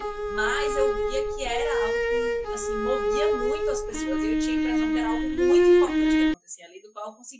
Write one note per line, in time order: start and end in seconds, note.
0.00 1.46 G#4
1.48 2.44 A#4
2.44 3.90 G#4
3.94 5.37 D#4
5.37 5.86 F4
5.88 6.34 D#4